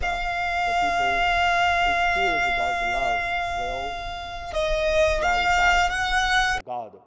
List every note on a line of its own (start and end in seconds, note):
0.02 4.53 F5
4.53 5.22 D#5
5.22 5.90 F5
5.90 6.59 F#5